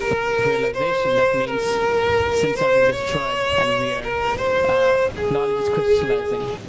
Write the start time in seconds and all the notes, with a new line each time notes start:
0.00 A#4
0.73 C5
1.46 A#4
2.56 C5
2.92 C#5
4.03 A#4
4.37 C5
5.16 G#4